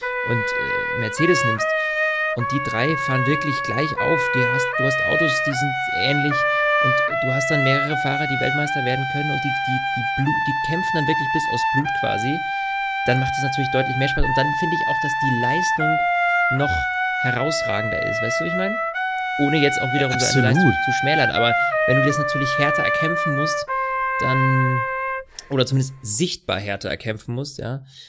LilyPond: \new Staff \with { instrumentName = "trumpet" } { \time 4/4 \tempo 4 = 76 b'4. cis''8 dis''4 cis''4~ | cis''4 b'4 dis''4 fis''4 | d''4 e''4 fis''4 g''4~ | g''4 a''2 g''4~ |
g''2 a''2 | f''4 fis''4 e''2 | fis''2 g''4 f''8 dis''8 | d''2 c''2 | }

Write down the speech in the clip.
und äh, Mercedes nimmst und die drei fahren wirklich gleich auf, die hast, du hast Autos, die sind ähnlich und du hast dann mehrere Fahrer, die Weltmeister werden können und die, die, die Blut, die kämpfen dann wirklich bis aus Blut quasi, dann macht es natürlich deutlich mehr Spaß und dann finde ich auch, dass die Leistung noch herausragender ist, weißt du, ich meine? ohne jetzt auch wiederum ja, seine Leistung zu schmälern. Aber wenn du das natürlich härter erkämpfen musst, dann oder zumindest sichtbar härter erkämpfen muss, ja,